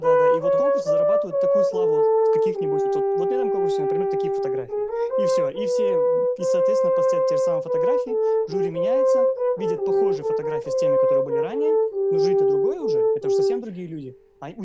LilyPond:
\new Staff \with { instrumentName = "horn" } { \time 4/4 \tempo 4 = 141 b'4 cis''4 d''4 cis''4 | a'2 g'2~ | g'2. gis'8 ais'8 | c''4 b'2 c''4~ |
c''2 b'4 a'4 | g'8 c''4. b'8 a'8 g'4 | a'8 ais'8 c''4. ais'8 a'4 | g'2 a'4 g'4 | }